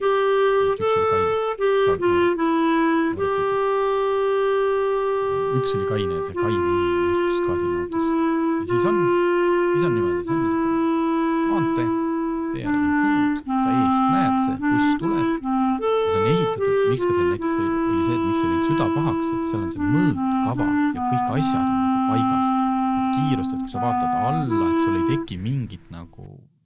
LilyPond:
\new Staff \with { instrumentName = "clarinet" } { \time 4/4 \tempo 4 = 76 g'4 a'4 g'8 f'8 e'4 | g'1 | f'2 e'4 f'4~ | f'4 e'2. |
d'4 c'4. d'8 e'8 c'8 | a'4 g'8 f'8 e'2~ | e'4 d'8 c'8 d'8 b8 c'4~ | c'2 b4 e'4 | }